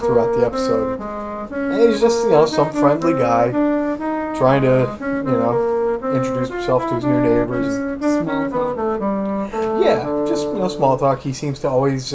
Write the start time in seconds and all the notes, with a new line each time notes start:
0.00 A#3
0.50 C4
0.98 G#3
1.49 C#4
2.00 A#3
2.50 D#4
2.73 D4
3.00 C4
3.51 D4
3.98 D#4
4.47 G#3
4.99 C#4
5.24 C4
5.49 A#3
6.00 C4
6.49 F4
6.78 E4
7.01 D4
7.48 C#4
8.00 D4
8.25 C#4
8.50 B3
8.75 A3
8.99 G3
9.51 A3
10.01 D3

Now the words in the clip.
throughout the episode. And he's just, you know, some friendly guy trying to, you know, introduce himself to his new neighbors. Just small talk. Yeah, just you know, small talk. He seems to always